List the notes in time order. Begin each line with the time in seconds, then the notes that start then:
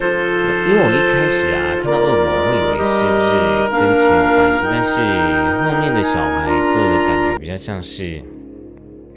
0.00 F3 F4 A4 C5
1.84 A#3 A#4 D5
2.31 G#3
2.76 G3 G4 D#5
3.70 A#3 D4 F5
4.62 D#4 G5
6.01 G#5
6.43 D4 F4 A#5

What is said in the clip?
因为我一开始啊看到恶魔，会以为是不是跟钱有关系，但是后面的小孩给我的感觉比较像是。